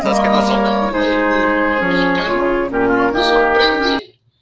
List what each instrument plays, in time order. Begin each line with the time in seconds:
0.00 bassoon G3, clarinet A#3, oboe A#4, flute D#5
0.48 flute C#5
0.90 bassoon G#3, clarinet D#4, oboe G#4, flute C5
1.77 bassoon F3, clarinet C#4, flute C#5
2.26 bassoon C#3, clarinet F4
2.68 bassoon A#2, clarinet C#4, oboe G4, flute A#4
2.88 oboe F4
3.11 bassoon D#3, clarinet A#3, oboe G4
3.57 clarinet D#4
3.79 clarinet C#4